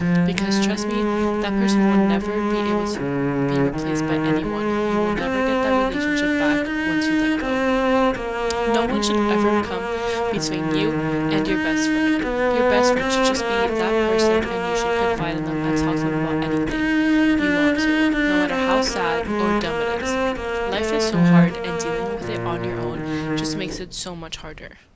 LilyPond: \new Staff \with { instrumentName = "cello" } { \time 4/4 \tempo 4 = 81 f8 g8 gis4 g4 gis4 | cis4 dis4 gis4 c'4 | d'4 dis'4 c'4 ais4 | gis4 ais4 dis4. dis'8~ |
dis'8 b4 c'8 ais8 a4 ais8~ | ais8 dis2 dis'4 d'8 | dis'8 d'8 c'8 ais8 gis8 ais8 c'8 ais8 | a8 f8 ais4 ais,4 dis4 | }